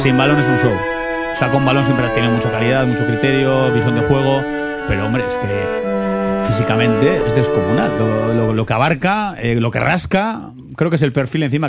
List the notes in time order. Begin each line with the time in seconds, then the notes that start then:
0.00 D#4 F#4 B4 F#5
0.69 E4 G#5
1.35 C#4 C#5
2.04 A3 G5
2.42 F#5
2.74 D4 A4
3.43 D3
4.10 D4
4.78 C#4
5.12 B3 B4
5.50 A3
5.82 G3 E5
6.48 A3 C#4 A4
7.18 D3 F#4 D5